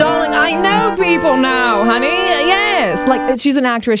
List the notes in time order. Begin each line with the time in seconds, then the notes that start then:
0.00 A#3 D4 D5 F5
0.23 A3 C5
0.47 G3 E4 A#4 G5
0.96 F3 F4 A4 A5
1.43 A#3 D5 F5
2.88 B3 D4 G5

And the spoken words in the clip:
Darling, I know people now, honey. Yes, like she's an actress.